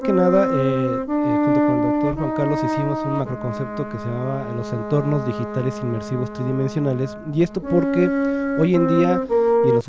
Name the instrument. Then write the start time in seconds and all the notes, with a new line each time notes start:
bassoon
0.00 C4
1.06 D4
2.15 D#4
3.24 G#3
7.61 C#4
8.72 C4
9.28 A#3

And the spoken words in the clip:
que nada, eh, eh, junto con el doctor Juan Carlos hicimos un macroconcepto que se llamaba los entornos digitales inmersivos tridimensionales, y esto porque hoy en día y en los